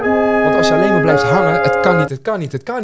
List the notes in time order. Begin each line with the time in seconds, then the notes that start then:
0.00 C4 G#4 D#5 G#5
1.05 C#4 C#5 F5
1.59 C5